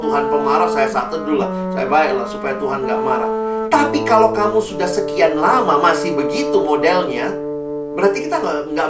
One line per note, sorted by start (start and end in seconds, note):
0.00 0.91 A3
0.91 1.38 G#3
1.38 1.85 F#3
1.85 2.78 G#3
2.80 3.70 A3
3.70 4.64 A2
4.67 8.84 D3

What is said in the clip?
Tuhan pemarah saya saat teduh lah. Saya baiklah supaya Tuhan nggak marah. Tapi kalau kamu sudah sekian lama masih begitu modelnya berarti kita nggak